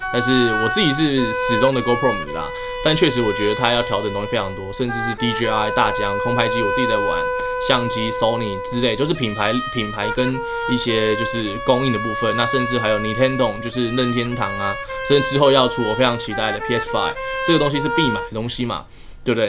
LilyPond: \new Staff \with { instrumentName = "oboe" } { \time 4/4 \tempo 4 = 105 fis'2 b'4 cis''4 | b'1~ | b'8 g'8 a'8 b'2~ b'8~ | b'1 |
dis''4. ais'16 b'16 ais'4 c''4 | cis''1 | dis''4 cis''4 c''4 ais'4~ | ais'8 g'8 a'8 ais'8 c''4 ais'4 | }